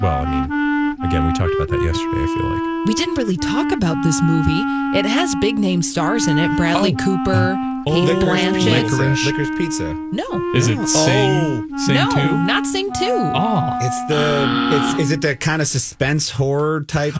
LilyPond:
\new Staff \with { instrumentName = "clarinet" } { \time 4/4 \tempo 4 = 126 b8 c'8 d'4 c'4 g'8 f'8 | e'2. d'4 | cis'1~ | cis'8 d'2 c'4.~ |
c'8 f'4 dis'2~ dis'8~ | dis'4. f'4 dis'4.~ | dis'8 cis'2~ cis'8 b4~ | b2 cis'2 | }